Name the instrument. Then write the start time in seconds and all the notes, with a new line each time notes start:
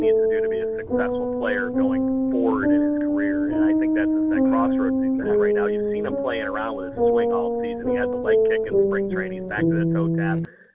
tuba
0.00 A3
0.90 B3
1.74 C4
2.62 D4
3.51 D#4
4.34 C4
5.23 G#3
6.08 C#4
6.96 A#3
7.84 B3
8.25 A3
8.72 G3
9.10 F#3
9.58 E3